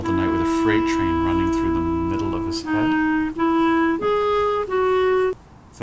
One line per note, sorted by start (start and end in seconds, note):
0.02 2.63 E4
2.63 3.30 D#4
3.36 3.98 E4
3.98 4.65 G#4
4.67 5.33 F#4